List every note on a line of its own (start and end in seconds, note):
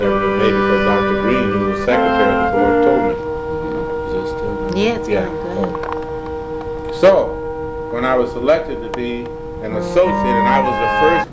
0.00 1.89 G3
0.00 1.87 G4
0.00 1.88 B4
0.00 1.88 D5
1.87 2.51 A3
1.87 2.50 C4
1.87 2.52 C5
1.87 3.12 F5
2.51 3.12 A#3
2.51 3.13 D4
2.51 10.63 A#4
3.12 9.69 D#3
3.12 11.24 D#4
3.12 9.99 G5
9.70 10.01 F3
10.02 10.65 G3
10.02 10.63 A#5
10.63 11.24 G#3
10.63 11.24 C5
10.63 11.24 G#5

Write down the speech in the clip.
ever been made because Dr. Green, who was secretary of the board, told me. Mm-hmm. Is that still going? Yeah, it's going. Go ahead. oh. So, when I was selected to be an associate, and I was the first